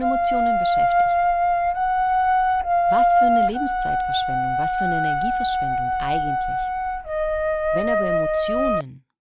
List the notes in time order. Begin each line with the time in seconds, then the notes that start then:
0.00 F5
1.74 F#5
2.62 F5
3.52 F#5
7.04 D#5